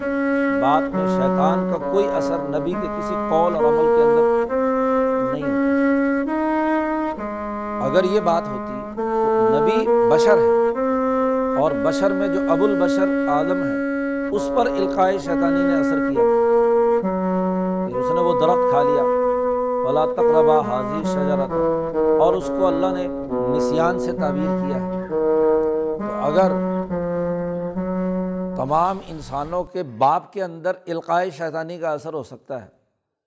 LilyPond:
\new Staff \with { instrumentName = "bassoon" } { \time 4/4 \tempo 4 = 67 cis'4 fis4 cis4 gis4 | ais4 c'4 cis'4 dis'4 | gis2 a4 ais4 | c'4 cis'2. |
cis4 cis'4 ais4 fis4 | b2~ b8 ais8 gis8 fis8 | e8 dis8 cis4 b,4 fis4 | dis4 gis8 fis8 f4 fis4 | }